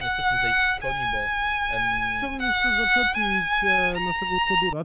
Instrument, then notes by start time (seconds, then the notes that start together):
violin
0.00 F#5
0.81 G#5
2.39 F#5
3.14 G#5
3.94 A#5